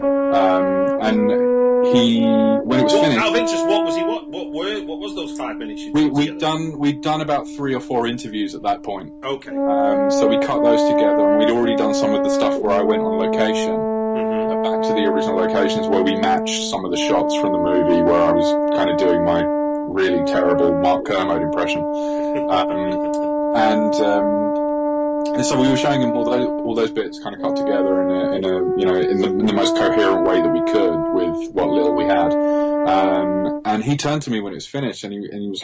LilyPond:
\new Staff \with { instrumentName = "horn" } { \time 4/4 \tempo 4 = 57 cis'4 b4 cis'8 d'8 e'4 | d'1~ | d'4 cis'4 d'4 cis'4 | a1 |
d'2. cis'4 | d'1~ | d'2 cis'4 fis'4 | e'2 d'2 | }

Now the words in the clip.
um, and he when it was What, finished. out of interest, what was he? What? What were? What was those five minutes you we, did we'd done we'd done about three or four interviews at that point. Okay. Um, so we cut those together, and we'd already done some of the stuff where I went on location, hmm uh, back to the original locations where we matched some of the shots from the movie, where I was kind of doing my really terrible Mark Kermode impression, um, and um, and so we were showing him all those all those bits kind of cut together in a in a you know in the, in the most coherent way that we could with what little we had. Um, and he turned to me when it was finished, and he and he was